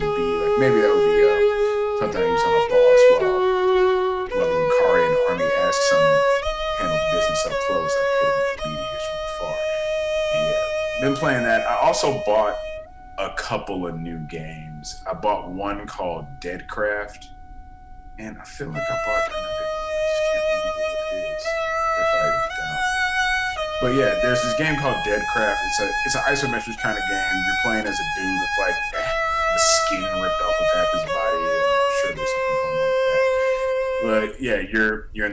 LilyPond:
\new Staff \with { instrumentName = "violin" } { \time 4/4 \tempo 4 = 56 gis'2 ais'8 b'8 fis'4 | b'4 cis''4 dis''4 cis''4 | dis''1 | fis''1~ |
fis''4. e''8 dis''2 | e''4 fis''4 dis''4 gis''4~ | gis''4 fis''4 gis''4 e''4 | dis''4 cis''4 c''2 | }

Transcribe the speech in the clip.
would be. Like maybe that would be uh, something I use on a boss while while the Lucarian army asks summon handles business up close. I could hit him with the meteors from afar. And yeah, been playing that. I also bought a couple of new games. I bought one called Deadcraft, and I feel like I bought another game. I just can't remember what it is or if I even downloaded it. But yeah, there's this game called Deadcraft. It's a it's an isometric kind of game. You're playing as a dude with like eh, the skin ripped off of half his body. I'm not sure there's something going on with that. But yeah, you're you're in